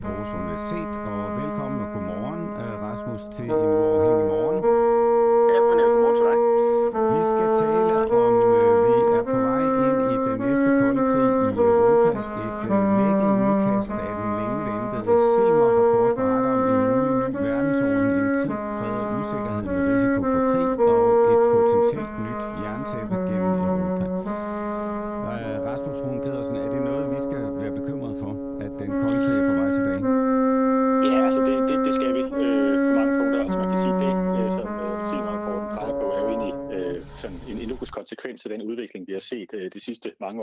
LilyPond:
\new Staff \with { instrumentName = "bassoon" } { \time 4/4 \tempo 4 = 52 gis2. dis4 | ais2 a4 ais4 | c'4 cis'8 c'8 ais8 gis8 g4 | gis4 ais4 c'4 cis'4 |
gis4 cis'8 c'8 ais4 gis4 | fis4 gis4 cis2~ | cis4 cis'4 c'2 | cis'4 fis4 gis4 cis4 | }